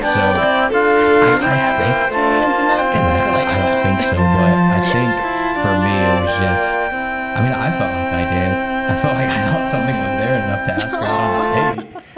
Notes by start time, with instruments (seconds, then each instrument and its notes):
0.00 cello B3, trombone D4, violin D5, trumpet G5
0.36 cello C4, trombone E4
0.69 cello D4, trombone F4, violin A4, trumpet F5
1.39 cello C4, trombone E4, violin C5, trumpet G5
1.76 cello A#3
2.09 cello A3, trombone F4, trumpet A5
2.44 cello A#3
2.77 cello C4, trumpet G5
3.47 trombone E4
4.15 cello F3, trombone F4, trumpet A5
4.85 cello F4
5.22 cello E4
5.55 cello D4, violin D5
5.90 cello C4
6.25 cello A#3, trumpet G5
6.91 cello C4, trombone E4, violin C5
11.03 cello A3, trombone F4, trumpet A5